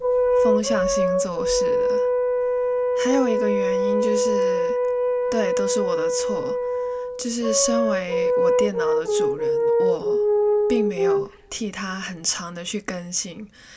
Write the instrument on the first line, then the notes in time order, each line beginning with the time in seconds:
horn
0.00 B4
0.63 C#5
1.32 B4
7.40 C#5
8.08 B4
8.73 A#4
9.05 G#4
9.37 A#4
10.01 G#4
10.95 G4